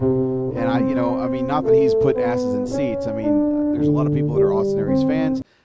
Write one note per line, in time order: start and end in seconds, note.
0.00 0.54 C3
0.55 1.63 C4
1.63 2.14 A3
2.14 2.69 B3
2.70 3.22 C#4
3.22 3.76 D4
3.77 4.31 D3
4.33 4.86 G3
4.86 5.40 C4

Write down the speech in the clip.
And I, Hmm. you know, I mean, not that he's put asses in seats. I mean, there's a lot of people that are Austin Aries fans.